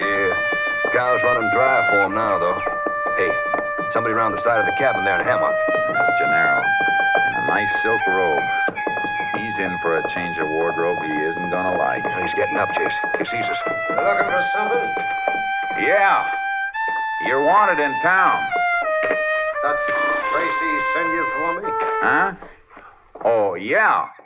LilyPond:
\new Staff \with { instrumentName = "trumpet" } { \time 4/4 \tempo 4 = 86 d''4. dis''8 f''4 d''4~ | d''2~ d''8 g''4 dis''8~ | dis''8 f''4 g''4 gis''4 g''8~ | g''8 gis''2.~ gis''8~ |
gis''2. f''8 e''8 | f''8 g''2.~ g''8 | a''2 g''8 f''8 dis''4 | d''4 c''2 a'4 | }